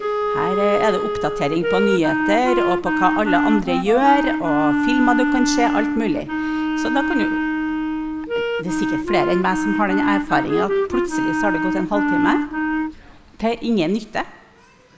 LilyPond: \new Staff \with { instrumentName = "clarinet" } { \time 4/4 \tempo 4 = 149 gis'1 | ais'4 dis'4 f'4 dis'4 | d'4 c'8 ais8 dis'4 d'4~ | d'2.~ d'8 dis'8~ |
dis'1~ | dis'8 ais'4 dis'4 f'4 dis'8~ | dis'8 d'4 dis'8 gis'8 g'8 f'8 dis'8~ | dis'4. d'4. dis'4 | }